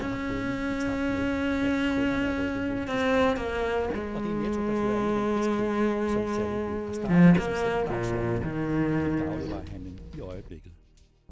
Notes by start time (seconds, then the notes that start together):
0.00 C#4
2.87 C4
3.36 A#3
3.94 G#3
7.08 F3
7.38 A#3
7.89 A#2
8.43 D#3